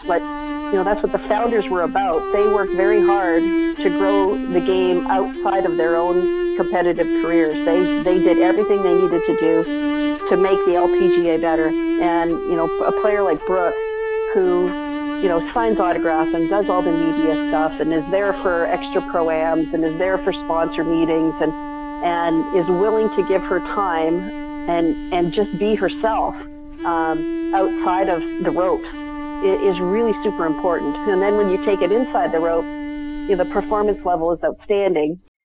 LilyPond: \new Staff \with { instrumentName = "viola" } { \time 4/4 \tempo 4 = 56 d'4 c'4 g'8 f'8 e'8 d'8 | c'4 f'4. e'8 d'8 e'8 | g'8 a'8 d'8 g'8 f'8 e'4 g'8~ | g'8 a'4 d'4 e'4 d'8~ |
d'8 cis'2 d'4.~ | d'1~ | d'4 e'2 d'4~ | d'1 | }